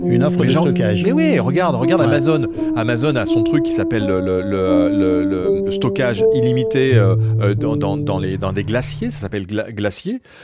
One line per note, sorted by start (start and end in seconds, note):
0.00 1.80 F3
1.80 2.53 E4
2.57 3.26 D#4
3.26 3.98 E4
3.99 4.66 C#4
4.66 5.38 D4
5.42 6.15 G3
6.16 6.89 A3
6.89 7.57 A2
7.57 8.29 D3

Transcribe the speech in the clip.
Une offre de stockage. Mais oui, regarde, regarde Amazon. Amazon a son truc qui s'appelle le, le, le, stockage illimité euh, euh, dans, les, des glaciers, ça s'appelle glacier.